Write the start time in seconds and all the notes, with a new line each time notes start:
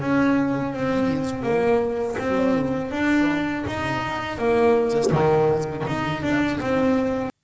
0.00 C#4
0.73 C4
1.42 A#3
2.18 C4
2.91 D4
3.67 D#4
4.37 A#3
5.11 D#3
5.87 D#4
6.22 D4
6.60 C4